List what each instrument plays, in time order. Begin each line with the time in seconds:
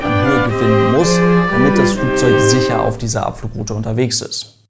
0.00 cello B3, viola D4 D5, oboe G5
0.23 oboe F5
0.48 cello C4, viola G4 C5, oboe D#5
0.99 cello F3, viola G#4, oboe D5
1.46 cello G3, viola G4 B4
1.73 viola F4
1.93 cello C3, viola D#4 G4, oboe C5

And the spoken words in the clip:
an Höhe gewinnen muss, damit das Flugzeug sicher auf dieser Abflugroute unterwegs ist.